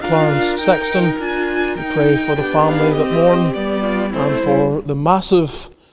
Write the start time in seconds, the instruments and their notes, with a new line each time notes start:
0.00 cello D4, viola F4, violin A#4 F5
0.57 cello D#4, viola D#4, violin G5
1.18 cello D4, viola F4, violin G#5
1.75 viola D#4, cello D#4, violin G5
2.35 cello B3, viola D4, violin G4
2.68 violin F5
2.91 viola C4, violin D#5
2.97 cello C4
3.53 cello G3, viola B3, violin D5
3.81 violin F4
4.09 cello A3, viola C4, violin E4 C5
4.42 cello G3, viola E4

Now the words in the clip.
Clarence Sexton. We pray for the family that mourn and for the massive